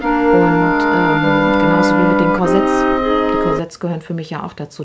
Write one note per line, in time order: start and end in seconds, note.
0.00 0.59 A#3
0.00 2.39 D4
0.00 1.21 A#4
0.00 2.40 F5
0.59 1.19 G#3
1.21 2.40 G3
1.21 2.40 B4
2.39 3.59 C4
2.39 2.99 D#4
2.39 3.00 G4
2.39 3.59 D#5
3.00 3.59 D#4
3.00 3.59 G#4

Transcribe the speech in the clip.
Und ähm, genauso wie mit den Korsetts. Die Korsetts gehören für mich ja auch dazu.